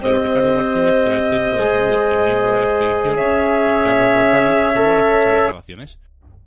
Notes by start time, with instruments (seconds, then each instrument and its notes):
0.00 bassoon C4, trombone G4, clarinet C5, violin D#5
1.58 bassoon G#3, trombone G#4
3.16 bassoon C#4, clarinet C#5, violin E5
4.75 trombone A4